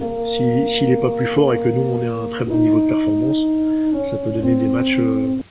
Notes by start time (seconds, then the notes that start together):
0.00 A#3
2.49 D#4
3.92 C#4
4.42 C4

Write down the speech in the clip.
S'il n'est pas plus fort et que nous, on est à un très bon niveau de performance, ça peut donner des matchs, euh,